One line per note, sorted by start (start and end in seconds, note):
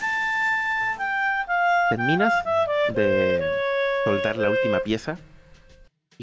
0.00 0.97 A5
0.97 1.46 G5
1.46 1.95 F5
1.97 2.18 G5
2.18 2.42 F5
2.44 2.66 E5
2.66 2.91 D5
2.94 3.39 C5
3.39 4.36 C#5
4.36 4.85 C5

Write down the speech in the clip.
terminas de soldar la última pieza y